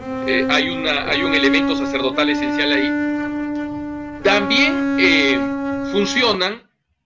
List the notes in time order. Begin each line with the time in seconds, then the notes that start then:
0.00 C4
1.10 C#4
2.12 D4
4.22 C#4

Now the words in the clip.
eh, hay, una, hay un elemento sacerdotal esencial ahí, también eh, funcionan